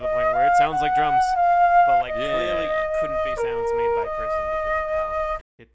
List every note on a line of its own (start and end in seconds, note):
0.00 0.33 D#5
0.33 0.66 F5
0.70 1.35 F#5
1.35 2.03 F5
2.06 3.37 D#5
3.37 4.03 A#4
4.03 5.38 D#5